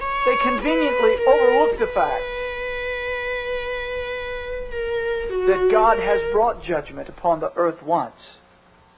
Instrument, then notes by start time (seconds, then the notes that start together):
viola
0.00 C#5
0.61 B4
1.17 A#4
1.77 B4
4.71 A#4
5.29 F#4
5.85 A#4